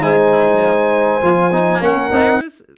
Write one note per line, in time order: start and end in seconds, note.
0.00 1.20 G#3
0.00 1.20 D#4
0.00 1.82 C5
0.00 1.82 G#5
1.21 1.80 F3
1.21 1.51 F4
1.52 1.81 D#4
1.80 2.10 A#3
1.80 2.10 C#4
1.80 2.41 A#4
1.80 2.41 F#5
2.10 2.41 C4
2.10 2.40 D#4